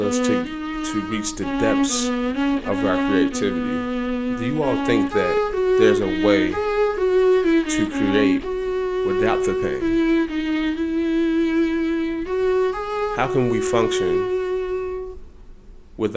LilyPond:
\new Staff \with { instrumentName = "viola" } { \time 4/4 \tempo 4 = 127 b4 dis'2 cis'4 | b4 cis'8 b16 cis'4~ cis'16 b4~ | b4.~ b16 cis'4 gis'4 fis'16~ | fis'8. dis'4 gis'4 fis'4 e'16~ |
e'16 dis'8 cis'4 fis'2~ fis'16~ | fis'8. e'4 dis'4 e'4~ e'16~ | e'2 fis'4 gis'4 | fis'1 | }